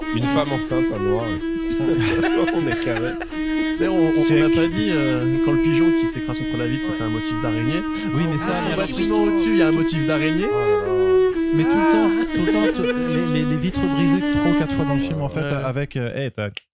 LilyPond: \new Staff \with { instrumentName = "viola" } { \time 4/4 \tempo 4 = 127 dis'8 cis'8 dis'8 e'8 fis'8 dis'8 e'4~ | e'2. dis'4 | e'2 dis'4 e'4~ | e'4 dis'2.~ |
dis'2. e'4~ | e'4 dis'4 gis'4 fis'4 | e'2 dis'4 b4~ | b4 cis'4 d'4 cis'4 | }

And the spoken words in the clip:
Une femme enceinte, un noir, écoute. on est carré. D'ailleurs, on- on on Check. n'a pas dit, euh, quand le pigeon qui s'écrase contre la vitre, ça Ouais. fait un motif d'araignée. Oui, mais Ah, ça, mais, oui, bâtiment oui. au-dessus, il y a un motif d'araignée. Oh là là. Mais tout le temps, tout le temps, tout- les, les, les vitres brisées trois ou quatre fois dans le Ouais, film en fait, ouais. avec, euh, hey, tac.